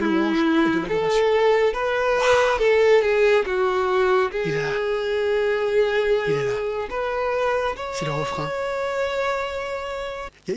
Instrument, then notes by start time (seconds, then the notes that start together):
violin
0.00 E4
0.88 A4
1.73 B4
2.58 A4
3.02 G#4
3.45 F#4
4.31 G#4
6.90 B4
7.76 C#5